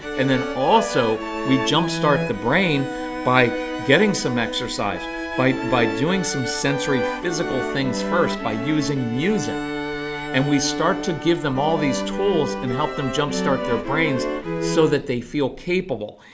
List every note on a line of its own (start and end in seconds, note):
0.00 0.29 D4
0.00 0.58 A4
0.00 1.14 D5
0.00 0.58 F#5
0.29 0.57 C#4
0.58 1.15 B3
0.58 1.16 B4
0.58 1.17 G#5
1.14 1.74 A3
1.14 2.31 E4
1.14 1.71 C#5
1.20 1.75 A5
1.74 2.31 E3
1.74 5.50 B4
1.74 2.32 G#5
2.31 4.91 B3
2.31 4.90 D#4
2.31 4.92 F#5
4.90 6.05 E4
4.90 5.48 E4
4.90 5.47 G#5
5.47 6.04 C#4
5.47 6.65 A4
5.47 6.04 A5
6.04 6.62 D4
6.04 8.36 D4
6.04 6.63 F#5
6.63 7.22 B3
6.63 7.22 B4
6.63 7.21 G5
7.22 7.80 A3
7.22 7.79 F#4
7.22 7.80 F#5
7.79 8.38 G3
7.79 8.37 B4
7.79 8.94 E5
8.37 8.96 A3
8.37 8.94 C#4
8.37 11.53 A4
8.94 11.53 D3
8.94 12.69 D4
8.94 11.54 F#5
11.53 12.68 G3
11.53 12.10 B4
11.53 12.10 D5
12.10 13.25 G4
12.10 12.67 B4
12.67 13.57 C4
12.67 13.24 E5
12.73 13.26 C4
13.26 13.55 F#3
13.26 13.54 A4
13.26 13.84 D5
13.54 13.84 G#3
13.54 13.84 B3
13.54 13.83 B4
13.84 14.42 A3
13.84 14.13 C4
13.84 14.12 E4
13.84 14.41 C5
14.13 14.44 D4
14.13 14.42 F#4
14.43 15.02 E3
14.43 15.01 E4
14.43 15.00 G#4
14.43 15.01 B4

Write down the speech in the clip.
And then also we jumpstart the brain by getting some exercise, by, by doing some sensory physical things first, by using music. And we start to give them all these tools and help them jumpstart their brains so that they feel capable.